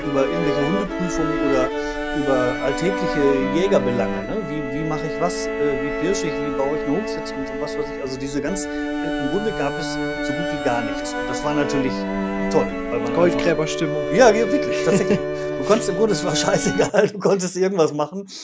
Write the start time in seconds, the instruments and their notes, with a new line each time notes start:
0.00 cello B3, viola D4, violin G#4 D5
0.86 cello C#4, viola E4, violin A4 E5
1.70 viola D4, cello D4, violin F#5
2.56 cello B3, violin B4
3.38 cello G3, violin E5
4.24 cello A3, viola C#4, violin A4
8.45 viola D4, cello D4, violin F#5
9.33 cello D3
10.17 cello D4
10.58 cello C#4
11.01 cello B3, violin B4
11.44 cello A3
11.84 cello G3, violin E5
12.68 cello A3, viola C#4, violin A4
13.11 violin D5
13.54 cello D3, viola F#4
16.07 viola D4, violin F#5
16.52 viola C#4